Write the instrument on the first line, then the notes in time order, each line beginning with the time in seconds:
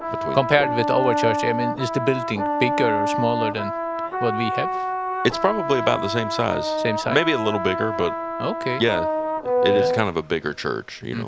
trombone
0.00 E4
0.60 D4
1.77 E4
2.38 D4
3.57 E4
4.12 F#4
5.31 E4
6.47 D#4
7.08 E4
8.85 D#4
9.43 B3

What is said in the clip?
between Compared with our church, I mean is the building bigger or smaller than what we have? It's probably about the same size. Same size. Maybe a little bigger, but Okay. Yeah. It yeah. is kind of a bigger church, you know.